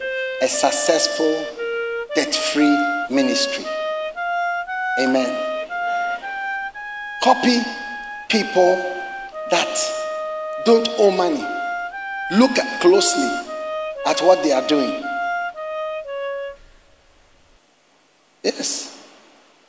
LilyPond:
\new Staff \with { instrumentName = "clarinet" } { \time 4/4 \tempo 4 = 116 c''4 d''2 ais'4 | d''8 dis''8 f''4 cis''4 dis''4 | f''4 fis''4 dis''4 f''4 | g''4 gis''2. |
g''2 dis''2~ | dis''2 f''4 g''4 | gis''4 f''4 dis''4 cis''4 | dis''4 f''4 dis''4 cis''4 | }